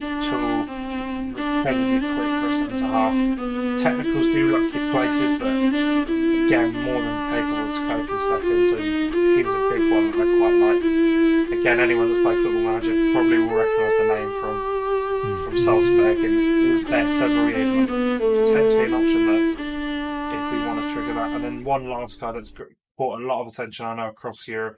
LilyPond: \new Staff \with { instrumentName = "viola" } { \time 4/4 \tempo 4 = 89 d'4 c'4 d'8 c'8 d'4 | c'4 b4 e'4 d'4 | c'8 d'8 e'4 d'2 | g'8 f'8 dis'8 f'8 g'8 e'8 f'4 |
e'4 f'2 e'4 | a'4 g'2 f'4 | e'4 d'4 c'8 b8 a4 | e'4 d'2. | }